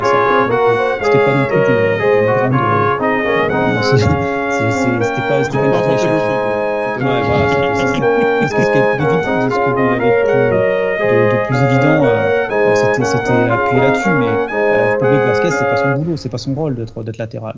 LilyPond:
<<
  \new Staff \with { instrumentName = "trumpet" } { \time 4/4 \tempo 4 = 120 cis''4 fis''4 f''4 dis''4~ | dis''4 cis''4 dis''4 fis''4 | f''2 g''4 gis''4~ | gis''2 f''2 |
g''4 gis''4 fis''4 f''8 dis''8 | f''8 fis''8 dis''2 f''4 | fis''4 gis''4 fis''4 f''4~ | f''8 fis''8 gis''4 fis''4 f''4 | }
  \new Staff \with { instrumentName = "horn" } { \time 4/4 gis'4 ais'8 c''8 cis''2 | c''4 gis'2.~ | gis'2 ais'4 c''4~ | c''2 gis'2 |
ais'4 c''4 ais'8 gis'4. | cis''2 c''4 cis''4~ | cis''4 c''4 ais'4 gis'4 | ais'4 c''2 cis''4 | }
  \new Staff \with { instrumentName = "trombone" } { \time 4/4 f'4 fis'4 gis'4 ais'4 | gis'8 fis'8 f'4 dis'8 cis'8 dis'8 c'8 | cis'2. dis'4~ | dis'2 cis'2~ |
cis'4 dis'4 cis'8 dis'8 f'4 | ais'2 gis'2 | ais'4 dis'4 cis'8 dis'8 f'8 dis'8 | cis'4 dis'4 gis'2 | }
  \new Staff \with { instrumentName = "tuba" } { \time 4/4 cis'8 c'8 ais4 gis4 fis4 | gis4 cis4 c'8 ais8 c'8 gis8 | cis'4. c'8 ais4 gis4~ | gis2 cis4 cis'8 c'8 |
ais4 gis4 ais8 c'8 cis'8 c'8 | ais8 gis8 fis4 gis4 cis'8 c'8 | ais4 gis4 ais8 c'8 cis'8 c'8 | ais4 gis2 cis'4 | }
>>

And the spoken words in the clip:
à ça. Donc, euh, c'était pas non plus d'une d'une grande. euh, euh, on s'est- c'est- c'est- c'était pas. Ils une pas partie inventé l'eau chaude, ouais, tout à fait. Ouais, voilà, c'était c'était- parce que ce qu'il avait de plus, de, de plus évident, euh, euh, c'était c'était appuyer là-dessus, mais euh, faut pas oublier que Vasquez, c'est pas son boulot, c'est pas son rôle d'être d'être latéral.